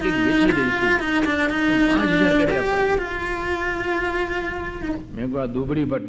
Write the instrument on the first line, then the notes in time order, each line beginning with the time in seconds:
cello
0.00 D#4
0.51 F4
0.99 D#4
1.25 D4
1.49 D#4
1.98 D4
2.50 G4
2.98 F4
4.82 D#4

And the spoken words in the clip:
કંઈક વેચી દઈશું. પણ પાંચ હજાર કરી આપવા છે. મેં કહું આ દુબળી ભટ્ટ